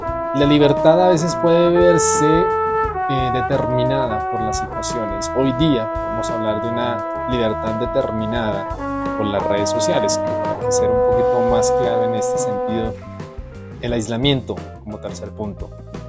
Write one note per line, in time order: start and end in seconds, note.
0.00 0.59 E4
0.59 1.18 D#4
1.18 1.74 E4
1.74 2.92 A4
2.93 3.52 F#4
3.53 4.09 D#4
4.09 4.68 F#4
4.72 8.78 E4
8.78 9.36 C#4
9.40 10.58 D#4
10.59 12.94 B3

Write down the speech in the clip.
la libertad a veces puede verse eh, determinada por las situaciones. Hoy día vamos a hablar de una libertad determinada por las redes sociales, como para que sea un poquito más claro en este sentido, el aislamiento como tercer punto.